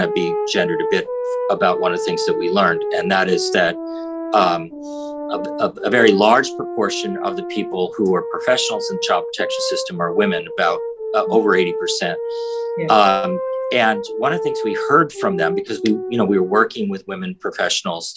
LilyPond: \new Staff \with { instrumentName = "horn" } { \time 4/4 \tempo 4 = 115 gis'4 a'4 b'4 a'4~ | a'4 gis'4 fis'4 e'4~ | e'4 d'2 g'4 | f'2. ais'4~ |
ais'2 c''4 a'4 | ais'4 a'2 ais'4~ | ais'4 c''4. ais'8 a'4~ | a'4 g'4 fis'2 | }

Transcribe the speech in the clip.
to be gendered a bit about one of the things that we learned, and that is that um, a, a, a, very large proportion of the people who are professionals in the child protection system are women, about uh, over 80%. Yeah. Um, and one of the things we heard from them, because we, you know, we were working with women professionals